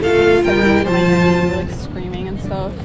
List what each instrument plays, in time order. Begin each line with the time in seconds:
0.00 cello A3, viola F4, violin A4 F5
0.43 cello G3, violin A#4 G5
0.64 viola E4
0.84 cello F3, viola F4, violin C5 A5